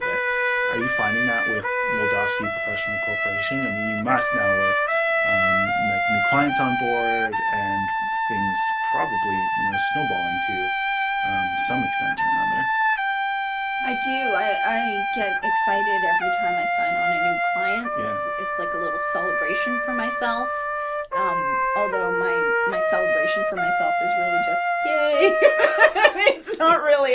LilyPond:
\new Staff \with { instrumentName = "trumpet" } { \time 4/4 \tempo 4 = 74 b'4 d''4 b'4 e''4~ | e''4 d''4 e''4 f''4 | g''4 a''2. | g''2. a''4 |
g''2. a''4 | f''2 d''2~ | d''2 c''4 ais'4 | dis''4 f''2 dis''4 | }